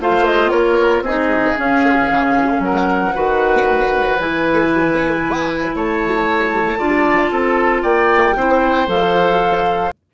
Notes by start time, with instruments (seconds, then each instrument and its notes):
0.00 bassoon A3, clarinet F4, oboe C5, flute F5
0.25 flute D#5
0.49 bassoon A#3, oboe A#4, flute C#5
1.01 bassoon C4, oboe G#4, flute D#5
1.07 clarinet D#4
1.56 clarinet C#4, bassoon C#4, flute F5
2.11 bassoon C#3
2.59 bassoon F#3, oboe A#4, flute F#5
3.13 bassoon D#3, clarinet F#4, oboe B4
4.18 bassoon E3, clarinet E4, flute G#5
5.74 bassoon A3, oboe C#5, flute A5
6.77 bassoon D4, clarinet F4, oboe D5
7.31 bassoon C4, oboe A4
7.82 bassoon A#3, oboe D5, flute G5
8.35 bassoon C4, clarinet E4, oboe C5
8.87 bassoon F3, clarinet A4, flute F5